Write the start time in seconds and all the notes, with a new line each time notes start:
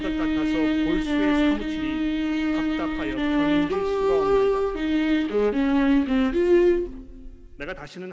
0.00 D#4
1.06 D4
1.59 D#4
3.16 D4
3.71 G4
4.75 D#4
5.29 G#3
5.52 C#4
6.06 C4
6.33 F4